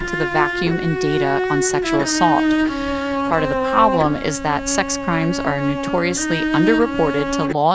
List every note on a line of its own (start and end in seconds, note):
0.00 0.66 F4
0.69 1.83 F#4
1.83 2.00 E4
2.03 2.68 D#4
2.68 3.33 C#4
3.33 4.00 C4
4.02 6.16 C#4
6.16 6.82 D#4
6.82 7.49 C#4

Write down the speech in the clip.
to the vacuum in data on sexual assault. Part of the problem is that sex crimes are notoriously underreported to law